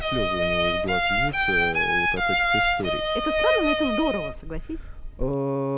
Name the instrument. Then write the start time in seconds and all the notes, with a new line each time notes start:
violin
0.00 D#5
0.87 F5
1.32 G5
1.74 G#5
2.17 F5
2.84 D#5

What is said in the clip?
слезы у него из глаз льются вот от этих историй. Это странно, но это здорово, согласись?